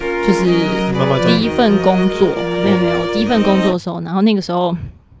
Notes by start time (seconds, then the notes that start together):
0.00 A#3 C#4 F4 A#4
0.23 G#3
0.45 F#3 A#4 D#5
0.93 G#4 B4 D5
1.17 F3 F4
1.40 D#3 F#4 A#4 D#5
1.67 F3
1.86 F#3
2.12 G#3
2.32 A#3 F4 D5
3.26 C4 D#4 D#5
3.53 A4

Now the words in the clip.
就是第一份工作，没有没有，第一份工作的时候，然后那个时候。